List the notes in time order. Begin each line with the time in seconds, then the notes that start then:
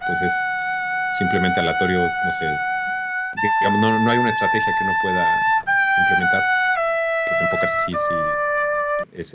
0.00 F#5
3.36 A5
5.66 G5
6.21 F#5
6.76 E5
7.92 D5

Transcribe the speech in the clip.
pues es simplemente aleatorio, no sé, digamos, no, no hay una estrategia que uno pueda implementar, pues en póker sí, sí es,